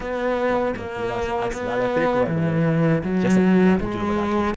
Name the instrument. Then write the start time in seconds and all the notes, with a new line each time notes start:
cello
0.00 B3
0.76 A#3
1.53 B3
2.26 E3
3.03 F#3
3.80 G#3